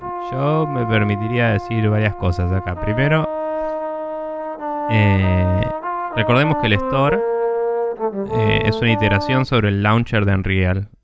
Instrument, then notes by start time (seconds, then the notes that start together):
trombone
0.00 F4
2.75 D#4
4.58 D4
5.21 D#4
5.82 F4
6.11 D#4
6.41 D4
6.73 C4
7.04 A#3
7.96 A3
8.11 G3
8.26 A3
8.85 D4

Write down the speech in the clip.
yo me permitiría decir varias cosas acá. Primero, eh, recordemos que el store eh, es una iteración sobre el launcher de Unreal.